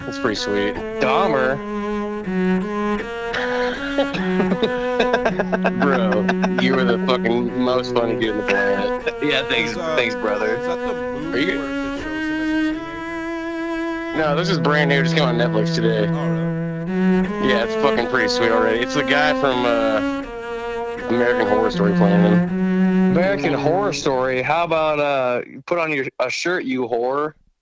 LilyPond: \new Staff \with { instrumentName = "cello" } { \time 4/4 \tempo 4 = 80 cis'8 b8 a4 gis4 fis8 gis8 | ais8 b8 cis'8 fis8 b4 fis4~ | fis2 b,4 b4 | ais4 b2 cis'4 |
dis'4 e'2 e4~ | e2~ e8 fis8 gis8 a8 | b4 c'4 cis'4 ais4 | b4 f4 fis4 cis4 | }